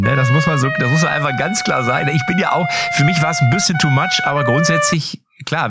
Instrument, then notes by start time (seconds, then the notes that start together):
trumpet
0.02 C#5
0.62 D#5
1.26 F#5
2.44 F5
3.73 F#5
4.35 D5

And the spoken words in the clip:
Ne? Das muss man so, das muss man einfach ganz klar sein. Ich bin ja auch, für mich war es ein bisschen too much, aber grundsätzlich klar,